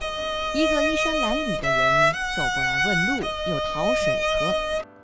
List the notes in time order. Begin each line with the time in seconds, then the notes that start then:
0.00 D#5
1.63 E5
2.13 F#5
3.22 D#5